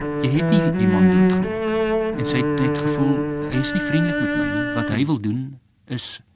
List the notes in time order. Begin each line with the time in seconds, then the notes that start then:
0.00 D3
0.37 E3
0.73 F#3
1.43 A3
2.13 D3
3.51 D4